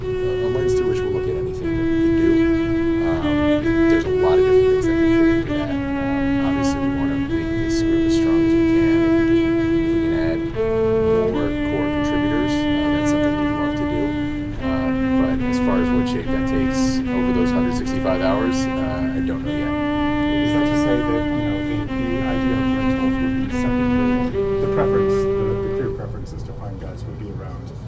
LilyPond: \new Staff \with { instrumentName = "viola" } { \time 4/4 \tempo 4 = 74 fis'2 e'2 | d'8 e'8 fis'4 e'8. d'16 cis'4~ | cis'4 e'2.~ | e'4 a4 d'2~ |
d'2 c'4 b4 | c'4 b4 c'2 | d'2. c'4~ | c'4 b4 g2 | }